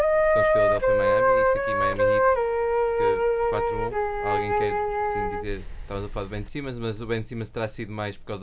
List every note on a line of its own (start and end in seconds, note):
0.00 0.78 D#5
0.81 1.54 C5
1.54 1.93 C#5
1.97 2.34 C5
2.34 3.90 A#4
3.91 5.47 G#4